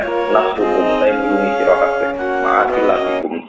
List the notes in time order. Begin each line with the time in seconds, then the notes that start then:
0.00 A#3 F4 A#4 C#5
0.26 F#4
0.55 C4 F4 G#4 D#5
0.78 D#4
1.07 C#4 F5
2.14 A#3 F#4 F#5
2.67 B3 D#5
2.96 A#3 C#4